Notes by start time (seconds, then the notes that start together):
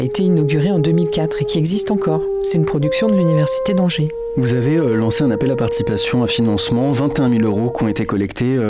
0.00 G#4
1.71 G4
2.79 C5
3.90 A#4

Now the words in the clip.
été inauguré en 2004 et qui existe encore. C'est une production de l'Université d'Angers. Vous avez lancé un appel à participation, à financement, 21 000 euros qui ont été collectés